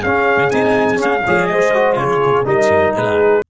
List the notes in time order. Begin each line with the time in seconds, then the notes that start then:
0.00 C#4 G#4 F5
0.50 C4 D#4 G#5
0.96 C#4 F5
1.24 F3 G#4 C#5
1.46 G#3 C5 D#5
1.73 F#4
1.94 C#3 F4 G#4 C#5
2.44 G3 D#4 A#4 D#5
2.96 G#3 G#4 B4